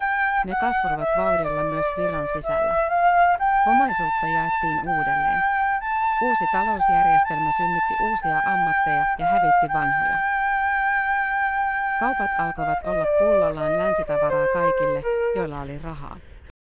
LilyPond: \new Staff \with { instrumentName = "flute" } { \time 4/4 \tempo 4 = 124 g''4 fis''4 e''4 d''4~ | d''4 e''4 f''4 g''4 | a''2 g''2 | a''2 g''4 a''4~ |
a''4 g''2 f''4 | g''1~ | g''2 f''8 dis''8 d''4 | dis''4 d''8 c''4. ais'4 | }